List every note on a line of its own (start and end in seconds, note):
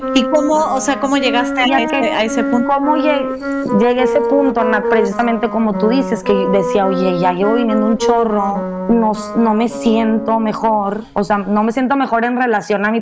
0.00 0.52 C4
0.52 1.10 G#3
1.14 1.65 C#4
1.65 2.23 D#4
2.24 2.81 C#4
2.81 3.38 C4
3.39 3.66 C#4
3.66 3.95 B3
3.96 4.54 A#3
4.56 4.81 B3
4.81 5.09 A#3
5.09 5.66 G#3
5.71 6.23 F#3
6.23 6.80 B3
6.80 7.37 C4
7.40 7.66 C#4
7.66 7.95 C4
7.99 8.26 A#3
8.26 8.52 G#3
8.52 9.09 F#3
9.12 9.67 G#3
9.67 10.81 C#3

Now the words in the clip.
¿Y cómo, o sea, cómo llegaste a ese, a ese, punto? ¿Cómo llegué? Llegué a ese punto, precisamente como tú dices, que decía, oye, ya llevo viniendo un chorro, no, me siento mejor, o sea, no me siento mejor en relación a mi